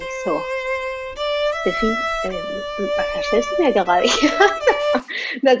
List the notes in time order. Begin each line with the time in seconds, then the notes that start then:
0.00 C5
1.16 D5
1.52 E5
2.31 D5
3.86 E5
4.60 D5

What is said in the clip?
ich so, Steffi, äh, was erzählst du mir gerade? das